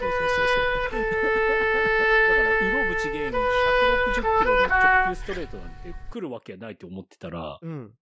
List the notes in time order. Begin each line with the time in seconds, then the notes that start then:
0.00 B4
0.91 A4
3.32 B4
4.23 A4
4.45 B4
4.69 F#4